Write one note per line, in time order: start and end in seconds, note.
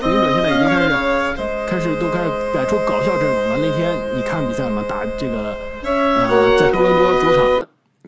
0.00 0.44 C4
0.00 6.28 G#4
0.00 0.67 D#5
0.00 0.47 D#5
0.44 0.89 C#4
0.44 1.37 F5
0.67 0.78 C#5
0.78 0.89 C5
0.90 1.34 C#3
0.90 1.35 C#5
1.36 5.81 G#3
1.36 5.83 C5
1.36 5.84 D#5
5.81 6.26 C#4
5.81 6.72 C#5
5.81 6.28 E5
6.28 6.73 A#3
6.28 7.61 F#4
6.28 6.72 F#5
6.72 7.61 B3
6.72 7.61 B4
6.72 7.61 D#5